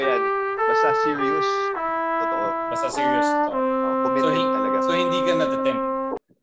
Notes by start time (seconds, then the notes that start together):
0.02 G4
0.57 A4
1.18 G4
1.75 E4
2.95 D4
3.51 C4